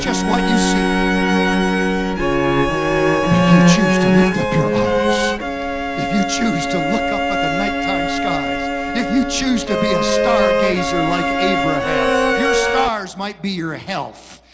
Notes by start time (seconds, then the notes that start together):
0.00 F#3 C#4 A#4 F#5
2.16 C#3 F4 C#5 G#5
2.68 D#3 F#4
3.23 F3 G#4
3.77 F#3
4.32 G#3 C5
4.85 F#5
5.38 C#4 C#5 F5
9.66 G#3 C5 D#5
10.74 C#4 C#5 F5
11.80 C4 A#4 F#5
12.36 A#3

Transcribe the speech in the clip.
just what you see. But if you choose to lift up your eyes, if you choose to look up at the nighttime skies, if you choose to be a stargazer like Abraham, your stars might be your health.